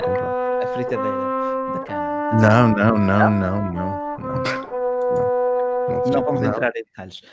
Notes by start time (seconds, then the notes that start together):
0.00 B3
0.92 C4
1.87 D4
2.81 E4
3.74 D4
4.19 C4
4.69 B3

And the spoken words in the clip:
comprado a fritadeira da Canon. Tá não, não, não, não, não, não, não. Não, não vamos entrar em detalhes.